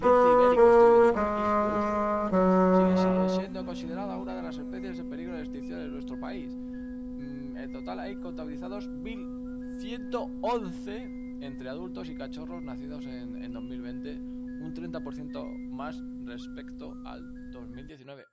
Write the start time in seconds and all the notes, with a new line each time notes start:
0.02 B3
0.55 A#3
1.15 G#3
2.30 F#3
3.46 B3